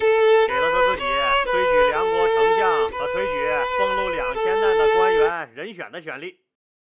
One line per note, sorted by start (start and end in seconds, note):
0.00 0.48 A4
0.48 0.97 B4
0.99 1.45 C#5
1.45 1.93 B4
1.93 2.89 A4
2.92 4.34 B4
4.34 5.30 A4